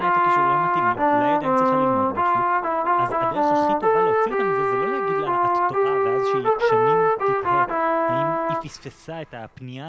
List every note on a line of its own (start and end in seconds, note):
0.00 0.96 F4
0.96 1.42 D4
1.42 2.14 C4
2.16 2.62 F4
2.62 2.85 E4
2.85 3.09 F4
3.11 3.34 E4
3.34 3.81 D4
3.81 4.29 A4
4.30 5.26 G4
5.26 5.73 F4
5.73 6.44 G4
6.44 6.56 A4
6.60 6.69 A#4
6.69 7.17 A4
7.19 7.43 G4
7.44 7.68 F4
7.68 8.64 E4